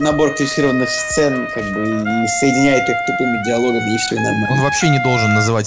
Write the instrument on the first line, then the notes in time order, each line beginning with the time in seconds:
trumpet
0.00 D#5
2.05 F5
3.43 F#5
4.15 G#5
4.80 F5